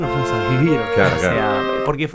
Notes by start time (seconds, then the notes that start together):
0.00 A3 F4 C5 F5
0.64 A#3 A#4 C#5
1.25 C4 C5 D#5
1.32 G4